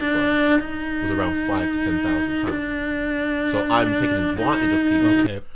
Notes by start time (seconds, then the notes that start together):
0.00 D4
0.59 D#4
2.49 D4
4.38 D#4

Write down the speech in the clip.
price was around five to ten thousand pounds. So I'm taking advantage of people. Okay.